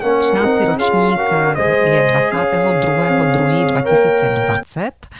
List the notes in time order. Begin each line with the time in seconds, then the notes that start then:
0.00 A#3 C#4 A#4 F#5
0.42 C4 D#4
0.75 C#4 F4 G#4 F5
1.17 F#4 A#4
1.54 G#3 G#4 C5 D#5
2.31 C#4 C#5 F5
3.08 C4
3.84 A#3 A#4 G5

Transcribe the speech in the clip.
13. ročník e, je 22.2.2020